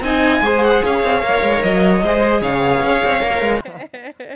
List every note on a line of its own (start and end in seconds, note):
0.00 0.40 C4
0.00 0.42 D#4
0.00 0.42 D#5
0.00 0.63 G#5
0.41 0.81 G#3
0.41 1.21 G#4
0.41 0.83 C5
0.63 0.83 F#5
0.83 1.02 C#4
0.83 2.03 C#5
0.83 1.62 F5
1.02 1.22 C4
1.21 1.42 A#3
1.21 2.01 A#4
1.42 1.62 G#3
1.62 2.01 F#3
1.62 2.42 D#5
2.01 2.41 G#3
2.01 3.20 G#4
2.01 2.40 C5
2.40 2.81 C#3
2.40 3.60 C#5
2.40 3.61 F5
2.81 3.01 C#4
3.04 3.22 C4
3.20 3.41 A#3
3.20 3.60 A#4
3.41 3.61 G#3